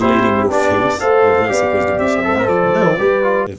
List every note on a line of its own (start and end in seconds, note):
0.00 0.50 C4
0.00 0.49 E4
0.00 0.99 G4
0.00 0.48 C5
0.49 0.99 B3
0.49 0.99 D4
0.49 1.00 D5
1.00 1.50 A3
1.00 1.48 A4
1.00 1.49 C5
1.00 1.99 F5
1.48 1.98 B3
1.48 2.22 G4
1.48 2.23 D5
1.98 2.47 C4
1.98 2.48 E5
2.23 2.35 A4
2.23 2.98 C5
2.38 2.45 A#4
2.45 2.97 F3
2.45 2.94 A4
2.45 3.47 D5
2.98 3.47 G3
2.98 3.23 G4
2.98 3.47 B4
3.23 3.47 F4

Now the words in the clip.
lerem meu Face, já viu essa coisa do Bolsonaro? Não. Ele